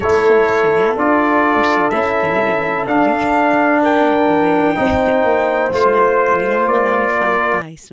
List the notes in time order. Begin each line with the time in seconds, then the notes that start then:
0.00 A3 E4 A4 C#5
0.95 D4 F4 D5
1.90 C#4 E4 E5
2.86 D4 F5
3.82 A#4 G5
4.75 C4 D#4 C5
5.23 A#3
5.71 A3 F4 C5
6.66 A#3 D5
7.15 A#4